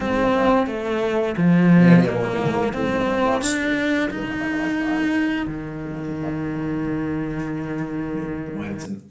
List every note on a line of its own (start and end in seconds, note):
0.00 0.66 C4
0.67 1.35 A3
1.37 2.05 F3
2.05 2.73 A#3
2.73 3.41 C4
3.41 4.09 D4
4.10 5.46 D#4
5.47 8.85 D#3